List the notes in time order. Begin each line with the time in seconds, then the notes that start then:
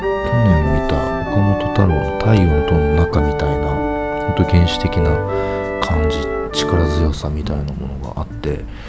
0.00 G3 G4 D5 A#5
0.62 C4 E5 A5
1.25 D4 F#4 D5
1.84 G3 D4 B4 G5
2.46 A3 C#4 A4
3.12 D3 D4 F#5
3.74 D4
4.32 C#4
4.63 B3 B4
4.94 A3
5.27 G3 E5
5.90 A3 C#4 A4
6.19 G4
6.49 D3 A3 F#4 D5